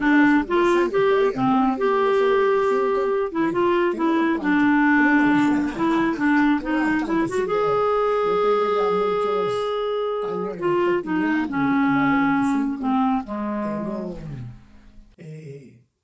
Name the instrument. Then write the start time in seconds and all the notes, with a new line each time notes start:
clarinet
0.00 D4
0.47 F4
0.90 G4
1.33 C4
1.77 G4
3.31 E4
3.52 F4
3.95 E4
4.41 D4
5.75 E4
6.16 D4
6.61 D#4
7.05 E4
7.28 F#4
7.47 G#4
10.59 F4
11.02 D#4
11.48 C#4
12.78 C4
13.24 G#3